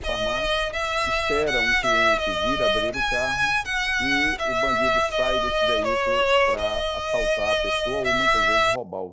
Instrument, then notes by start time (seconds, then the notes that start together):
violin
0.03 D#5
0.73 E5
1.47 F#5
1.83 E5
2.18 D#5
2.93 G#5
3.64 F#5
4.39 E5
5.11 D#5
5.84 C#5
6.58 D#5
8.04 E5